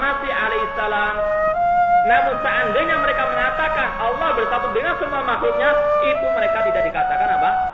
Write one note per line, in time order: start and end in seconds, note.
0.00 1.14 C#5
1.15 1.53 D#5
1.53 2.30 F5
2.30 3.83 D#5
3.83 5.36 C#5
5.41 6.14 D5
6.14 6.91 E5
6.93 7.70 F#5